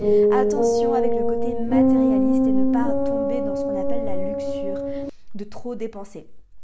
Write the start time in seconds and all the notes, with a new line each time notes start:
0.00 G#3
0.56 A#3
1.70 C4
2.81 C#4